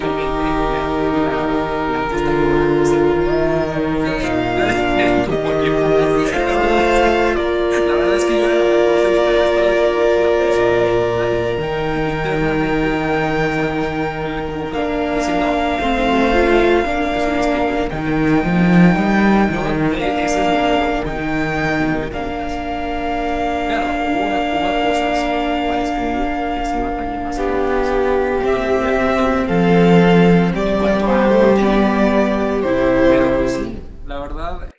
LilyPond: <<
  \new Staff \with { instrumentName = "violin" } { \time 4/4 \tempo 4 = 57 ais'1 | f''4 dis''4 f''4 d''4~ | d''2. g''4~ | g''2 f''2~ |
f''4 g''2 f''4 | g''4 f''2.~ | f''2. e''4 | f''4 d''8 c''8 d''4 c''4 | }
  \new Staff \with { instrumentName = "violin" } { \time 4/4 g'2 ais'2~ | ais'2 c''4 ais'4~ | ais'1~ | ais'2. c''4 |
ais'1~ | ais'1~ | ais'2 g'2 | a'4 g'2. | }
  \new Staff \with { instrumentName = "viola" } { \time 4/4 dis'2 f'4. dis'8~ | dis'8 d'8 g'4 f'2~ | f'2. dis'4~ | dis'2 d'4 c'8 f'8 |
d'4 dis'2 d'4 | dis'4 d'2.~ | d'2. c'4~ | c'4. b16 a16 b4 e'4 | }
  \new Staff \with { instrumentName = "cello" } { \time 4/4 dis2 d4 dis4 | ais,4 dis4 a4 ais4~ | ais2 ais,4 dis4~ | dis2 ais4 a4 |
ais4 dis8 f8 g8 dis8 ais4 | dis4 ais2.~ | ais2 b4 c'4 | f4 g2 c4 | }
>>